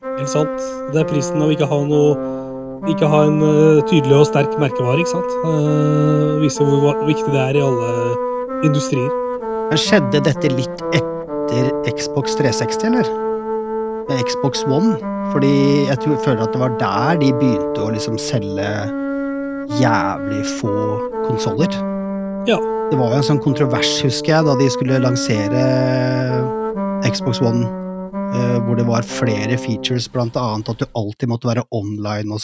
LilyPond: \new Staff \with { instrumentName = "bassoon" } { \time 4/4 \tempo 4 = 64 c'4 f4 c4 g4 | a4 b4 c'4 a4 | b4 c'8 b8 a8 g8 f8 e8 | d4 a2 b8 a8 |
g4 a4 d2 | cis'4 d'8 cis'8 b8 a8 g4 | a4 d4 b8 cis'8 d'4 | a8 g8 fis4 g4 c4 | }